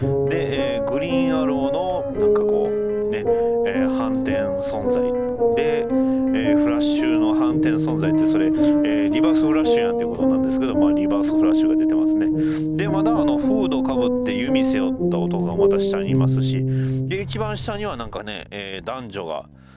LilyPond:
\new Staff \with { instrumentName = "tuba" } { \time 4/4 \tempo 4 = 112 cis4 cis'4 c'4 cis'4 | gis2 ais4 c'4 | cis'4 b4 ais4 c'4 | d'4 dis'4 dis4 dis'4 |
d'4 dis'4 ais4 c'4 | d'4 dis'2 dis4 | dis'8 d'8 c'4 b4 c'4 | f4 g4 c2 | }